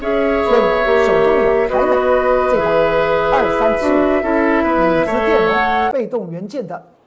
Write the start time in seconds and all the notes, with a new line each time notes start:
0.00 C#4 G#4 C#5 E5
0.45 B3
0.84 A#3 G4
1.68 B3 F#4 B4 D#5
2.53 E3 G#4 E5
3.35 E4
3.80 D4 F#4
4.22 C#4 E4 A4
4.63 B3 B4
5.05 A3 A4 C#5
5.50 F#5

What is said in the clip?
所以呢，手中有凯美。这档二三七五铝质电容被动元件的